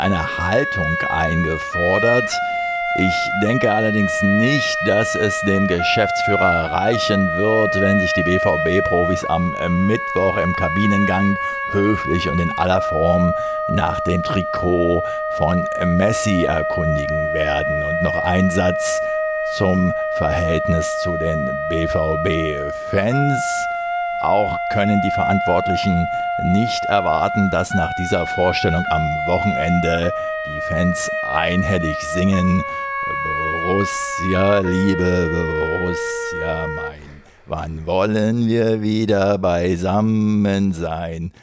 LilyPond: \new Staff \with { instrumentName = "trumpet" } { \time 4/4 \tempo 4 = 52 cis''4. dis''8 f''4 dis''4~ | dis''4 f''8. fis''16 dis''2 | cis''2. dis''4~ | dis''1~ |
dis''1 | f''1 | fis''4 f''4 dis''2 | cis''2 ais'2 | }